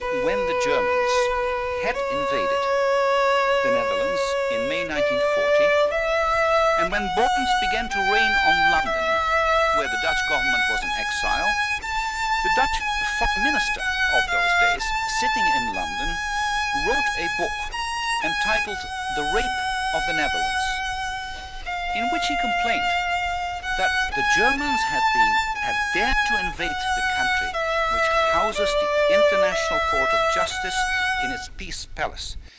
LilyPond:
\new Staff \with { instrumentName = "violin" } { \time 4/4 \tempo 4 = 61 b'2 cis''2~ | cis''4 d''4 e''4 fis''4 | g''4 e''4 fis''4 gis''4 | a''4 gis''4 fis''8 f''8 a''4 |
gis''2 ais''8 gis''8 fis''4~ | fis''2 f''2 | fis''8 gis''8 a''4 gis''4 fis''4 | e''4 d''4 e''4 fis''4 | }